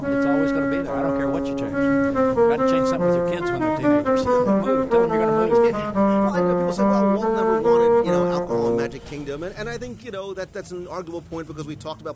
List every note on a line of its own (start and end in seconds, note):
0.00 0.85 C#4
0.86 1.70 C#3
1.71 2.13 C#4
2.13 2.35 C4
2.35 2.56 A#3
2.56 2.97 C4
2.97 3.39 F3
3.39 3.58 F4
3.58 3.80 D#4
3.82 4.03 D4
4.04 4.24 C4
4.24 4.44 B3
4.44 4.64 G3
4.64 4.85 C4
4.90 5.07 A#3
5.07 5.49 A3
5.49 5.70 A#3
5.71 5.93 G#3
5.94 6.32 G3
6.32 6.74 F3
6.76 7.19 G3
7.20 7.62 A3
7.62 8.04 A#3
8.04 8.46 F3
8.47 8.89 A#2